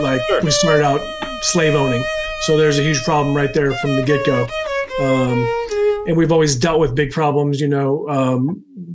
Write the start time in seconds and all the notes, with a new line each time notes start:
0.00 D#5
0.45 D5
0.83 D#5
3.69 F5
3.85 D#5
4.07 C#5
4.49 D#5
4.66 C#5
4.89 C5
5.27 A#4
5.68 G#4